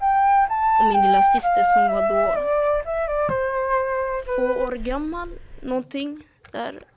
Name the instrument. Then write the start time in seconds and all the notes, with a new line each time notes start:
flute
0.00 G5
0.48 A5
0.92 G5
1.42 F5
1.88 E5
2.35 D5
2.85 E5
3.07 D5
3.29 C5
4.26 B4